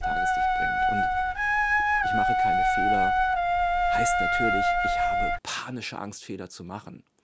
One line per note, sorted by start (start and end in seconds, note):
0.01 1.35 F#5
1.35 2.02 G#5
2.02 3.35 F#5
3.35 5.37 F5